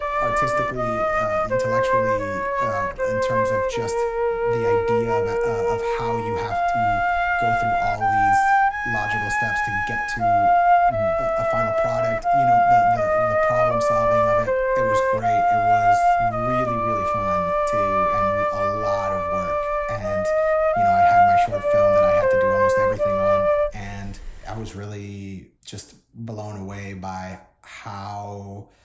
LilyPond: \new Staff \with { instrumentName = "flute" } { \time 4/4 \tempo 4 = 81 d''4 dis''4 c''4 cis''4 | c''4 ais'2.~ | ais'8. f''2 g''4 gis''16~ | gis''4.~ gis''16 f''4 e''4~ e''16~ |
e''8 f''4 dis''4 d''4 c''8~ | c''8 f''4. dis''8 d''4.~ | d''2. dis''4 | f''4 d''4 c''4 d''4 | }